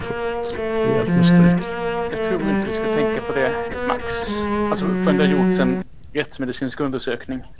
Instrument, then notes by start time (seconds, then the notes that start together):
cello
0.00 A#3
0.56 A3
1.07 F3
1.58 A#3
2.12 A3
2.41 G3
2.65 A3
3.18 A#3
3.73 B3
4.00 A#3
4.26 G#3
4.77 F#3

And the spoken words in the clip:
fått rejält med stryk. Jag tror inte du ska tänka på det, Max. Alltså förrän det har gjorts en rättsmedicinsk undersökning.